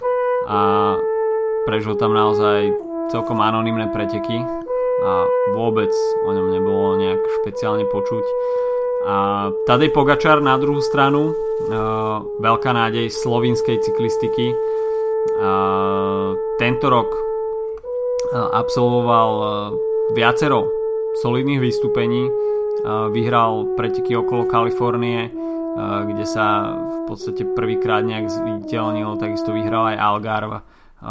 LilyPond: \new Staff \with { instrumentName = "horn" } { \time 4/4 \tempo 4 = 64 b'8 a'4. gis'4 e'4~ | e'4 b'4 a'2 | b'2 a'2~ | a'4 gis'4 a'2~ |
a'2. b'4~ | b'4 a'2 gis'4~ | gis'4 fis'2 e'4~ | e'4 fis'4 e'8 dis'8 e'4 | }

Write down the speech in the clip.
a prežil tam naozaj celkom anonimné preteky a vôbec o ňom nebolo nejak špeciálne počuť. A Tadej Pogačar na druhú stranu, uh, veľká nádej slovinskej cyklistiky. Uh, tento rok absolvoval viacero solidných vystúpení. Vyhral preteky okolo Kalifornie, kde sa v podstate prvýkrát nejak zviditeľnil, takisto vyhral aj Algarve